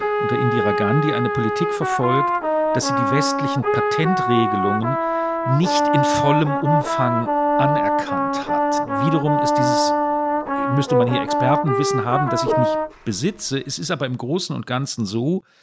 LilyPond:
\new Staff \with { instrumentName = "trombone" } { \time 4/4 \tempo 4 = 149 gis'1~ | gis'8 fis'8 f'4 dis'4 cis'4~ | cis'4 gis'4 fis'2 | e'2 d'2 |
cis'8 d'8 e'4 d'2 | cis'4 d'4 cis'4 d'4~ | d'2 cis'4 b8 cis'8 | d'4 g'4 fis'8 e'8 dis'4 | }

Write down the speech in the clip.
unter Indira Gandhi eine Politik verfolgt, dass sie die westlichen Patentregelungen nicht in vollem Umfang anerkannt hat. Wiederum ist dieses, müsste man hier Expertenwissen haben, das ich nicht besitze. Es ist aber im Großen und Ganzen so,